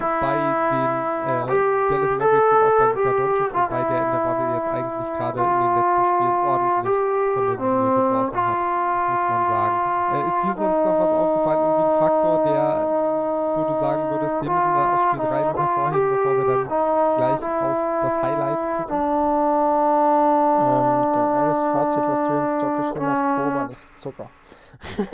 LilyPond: \new Staff \with { instrumentName = "trombone" } { \time 4/4 \tempo 4 = 81 e'2 g'4 a'4 | g'8. f'16 e'2~ e'16 f'8.~ | f'4~ f'16 g'4 c'4 f'8.~ | f'2~ f'16 dis'4.~ dis'16~ |
dis'2.~ dis'8 f'8~ | f'8 dis'8 f'8 g'4 dis'4 e'8~ | e'4. d'2~ d'8~ | d'2. cis'4 | }